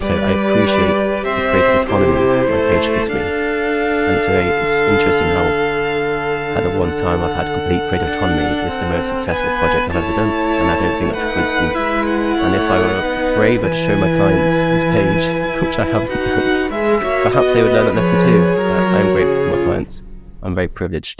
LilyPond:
<<
  \new Staff \with { instrumentName = "violin" } { \time 4/4 \tempo 4 = 97 d''2 e''4 c''4~ | c''4 f''2.~ | f''2. fis''4~ | fis''2. gis''4 |
a''2 fis''4 e''8 fis''8~ | fis''2 gis''2~ | gis''2 fis''4 e''4 | dis''4 cis''2. | }
  \new Staff \with { instrumentName = "violin" } { \time 4/4 b'2 c''4 g'4 | a'1~ | a'1~ | a'2. b'4 |
cis''2 b'2 | cis''4 b'2.~ | b'2.~ b'8 cis''8 | dis''8 b'4. ais'4 gis'4 | }
  \new Staff \with { instrumentName = "viola" } { \time 4/4 g'2. e'4~ | e'4 d'2.~ | d'1~ | d'1 |
e'2 dis'4 e'4~ | e'4 dis'4 e'2~ | e'2 fis'4 gis'8 fis'8~ | fis'4 gis'4. fis'4 f'8 | }
  \new Staff \with { instrumentName = "cello" } { \time 4/4 g2 c'4 c4 | a4 d'2 d4~ | d1~ | d4 d'4 c'4 b4 |
a2. gis4 | a4 b4 e2~ | e4 e'4 dis'4 gis8 ais8 | b4 f4 fis4 cis4 | }
>>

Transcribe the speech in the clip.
so I appreciate the creative autonomy my page gives me. And it's very it's interesting how at the one time I've had complete creative autonomy is the most successful project I've ever done. And I don't think that's a coincidence. And if I were braver to show my clients this page, which I haven't done, perhaps they would learn that lesson too. But I am grateful for my clients. I'm very privileged